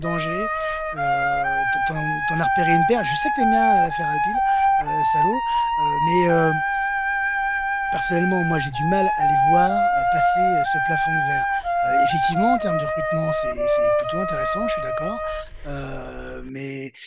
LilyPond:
\new Staff \with { instrumentName = "flute" } { \time 4/4 \tempo 4 = 124 dis''2 f''4 g''4 | gis''4 g''4 gis''4 g''4 | gis''4 g''4 a''4 ais''4~ | ais''4 g''2.~ |
g''2 gis''4 g''4 | f''2 g''2 | f''4 g''8 f''8 dis''2 | d''4 dis''2. | }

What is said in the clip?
danger, euh, t'en, as repéré une paire. Je sais que t'aimes bien l'affaire Alpil, euh, salaud, euh, mais personnellement, moi, j'ai du mal à les voir euh, passer euh, ce plafond de verre. Euh, effectivement, en termes de recrutement, c'est plutôt intéressant, je suis d'accord. Mais